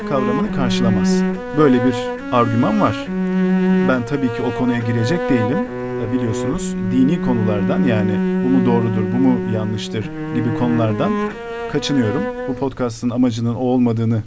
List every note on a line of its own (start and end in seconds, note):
0.00 0.43 G#3
0.48 1.34 F#3
1.34 2.19 B3
2.19 3.06 C#4
3.06 3.93 F#3
3.94 4.81 A#3
4.81 5.66 B3
5.66 6.53 B2
6.53 10.01 F#3
10.03 10.87 D#3
10.87 11.31 G#3
11.31 11.74 A#3
11.74 12.61 B3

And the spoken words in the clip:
kavramını karşılamaz. Böyle bir argüman var. Ben tabii ki o konuya girecek değilim. E, biliyorsunuz dini konulardan yani bu mu doğrudur, bu mu yanlıştır gibi konulardan kaçınıyorum. Bu podcast'ın amacının o olmadığını